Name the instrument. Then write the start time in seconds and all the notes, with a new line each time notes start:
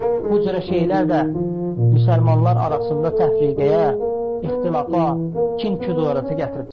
tuba
0.00 A#3
0.23 G#3
0.44 F#3
0.67 F3
0.89 D#3
1.33 F3
1.77 A#2
2.68 A#3
3.10 A3
3.56 G#3
3.99 A#3
4.45 B3
4.87 E3
5.34 A#3
5.79 B3
6.21 C#4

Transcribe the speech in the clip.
Bu cürə şeylər də müsəlmanlar arasında təfriqəyə, ixtilafa, kin küdurata gətirib